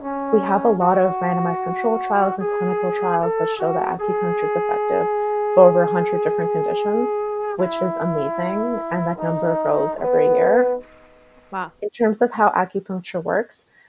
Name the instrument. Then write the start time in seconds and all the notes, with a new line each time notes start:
trombone
0.00 C#4
0.80 F#4
2.40 G#4
3.22 A4
3.59 F#4
3.99 G#4
7.58 E4
9.17 D#4
10.00 B3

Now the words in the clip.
we have a lot of randomized control trials and clinical trials that show that acupuncture is effective for over 100 different conditions, which is amazing. And that number grows every year. Wow. In terms of how acupuncture works,